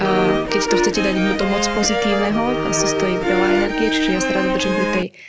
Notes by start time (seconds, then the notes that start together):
0.00 D#3 A#3 G4 D#5
0.47 D#4 G4 A#4
0.68 D4 F4
0.92 C4 D#4 D#5 G#5
1.15 A#3 G5
1.37 G#3 C5 F5
1.85 A#3 A#4 D5
2.09 G#4
2.29 D#3 G4 A#4 D#5
3.22 D4 F4 F5
3.68 D#4 G5
4.14 C4 C5
4.57 G#5
4.64 G#3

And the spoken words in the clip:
keď to chcete dať do moc pozitívneho, vás to stojí veľa energie, čiže ja sa rada držím pri tej